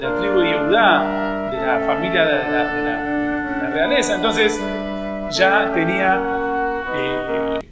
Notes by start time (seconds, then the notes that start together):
0.00 A#3 D4 F4 D5
0.38 A3
0.77 G3 A#4 E5
1.51 A3 C#4 A4
2.27 D3 D4 F#5
3.03 D4
3.42 C#4
3.80 B3 B4
4.22 A3
4.56 G3 E5
5.32 A3 C#4 A4
5.70 G4
6.08 A#3 F#4 F#5
6.84 B3 D#4 D#5
7.23 A#3 C#4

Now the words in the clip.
la tribu de Yehudá, de la familia de la, realeza, entonces ya tenía, eh,